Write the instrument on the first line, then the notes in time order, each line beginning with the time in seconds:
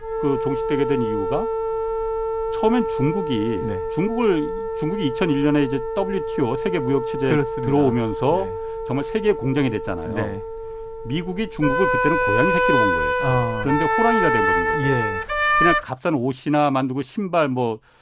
oboe
0.00 A4
11.61 B4
13.67 A4
15.28 D5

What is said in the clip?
그 종식되게 된 이유가 처음엔 중국이 네. 중국을 중국이 2001년에 이제 WTO 세계 무역 체제 들어오면서 네. 정말 세계 공장이 됐잖아요. 네. 미국이 중국을 그때는 고양이 새끼로 본 거예요. 아. 그런데 호랑이가 돼버린 거죠. 예. 그냥 값싼 옷이나 만들고 신발 뭐뭐